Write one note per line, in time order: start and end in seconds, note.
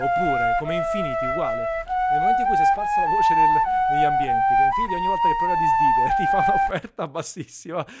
0.00 0.61 F5
0.63 1.84 E5
1.86 2.45 F#5
2.45 2.75 G5
2.76 3.06 G#5
3.06 3.64 A5
3.64 4.25 F#5
4.26 4.71 G5
4.71 4.86 B5
4.87 5.47 A#5
5.47 6.08 A5
6.08 6.69 G5